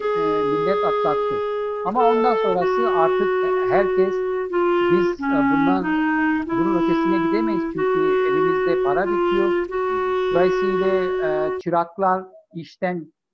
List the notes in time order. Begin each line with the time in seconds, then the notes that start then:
0.00 G#4
1.95 A4
2.58 F#4
4.49 F4
5.18 C#4
5.79 D#4
6.45 E4
7.74 F#4
9.02 F4
9.68 F#4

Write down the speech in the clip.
e, millet atlattı. Ama ondan sonrası artık herkes biz e, bundan bunun ötesine gidemeyiz çünkü elimizde para bitiyor. Dolayısıyla e, çıraklar işten